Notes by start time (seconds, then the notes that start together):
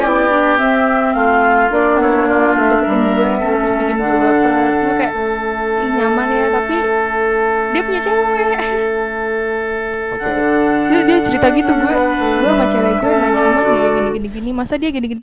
0.00 B3 E4 G4 D5
0.29 D4
0.57 C4 E5
1.13 A3 F4 F5
1.69 A#3 D4 D5
2.01 E4 C#5
2.27 F4 D5
2.55 A3 E5
2.82 G3 A#4
3.39 A3 C#4 A4
3.97 D3 D4 F#5
5.10 A3 C#4 E5
10.18 D3 D4 F#5
11.34 D4
11.62 C#4
11.88 B3 B4
12.19 A3
12.44 G3 E5
13.02 A3 C#4 A4
13.32 D5
13.61 D3 F#4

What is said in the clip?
yang eh deketin gue terus bikin gue baper terus gue kayak ih nyaman ya tapi dia punya cewek Oke. dia dia cerita gitu gue gue sama cewek gue nggak nyaman deh gini gini gini masa dia gini gini